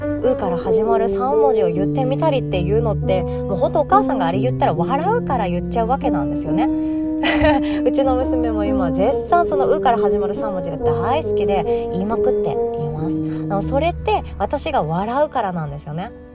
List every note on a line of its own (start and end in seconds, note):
0.00 0.20 D4
0.22 0.42 C#4
0.42 0.63 B3
0.65 0.85 A3
0.85 1.28 G3
1.29 1.72 A3
1.72 3.02 D3
3.02 3.88 B3
3.90 4.33 C4
4.33 4.75 C3
4.75 6.01 F3
6.01 6.44 D4
6.47 7.32 D#4
7.32 8.18 D4
8.20 8.64 D#4
8.64 9.08 C4
9.09 9.28 A#3
9.28 9.50 G#3
9.50 9.91 G3
9.91 10.34 G#3
10.35 10.78 C#4
10.80 11.22 A#3
11.22 11.64 G#3
11.64 12.07 A#3
12.11 12.53 G#3
12.53 12.96 A#3
12.97 13.83 D#3